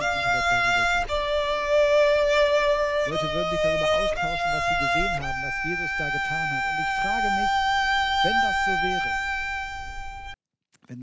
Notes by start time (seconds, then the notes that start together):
0.00 F5
1.08 D5
3.11 D#5
4.16 F5
5.21 G5